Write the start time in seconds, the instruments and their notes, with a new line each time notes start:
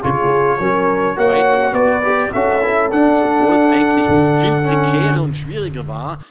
0.00 tuba C#3, trombone F4, horn G#4, trumpet C#5
0.59 tuba F#3, trombone C#4, horn A#4
1.15 tuba A#3, trombone F#4, horn C#5, trumpet F#5
1.72 tuba B3, horn B4, trumpet D5
2.03 trombone G4
2.31 tuba C#4, trombone F#4, horn A4, trumpet E5
2.61 trombone E4
2.91 tuba D4, trombone D4, trumpet F#5
4.08 tuba D3
4.62 trombone C#4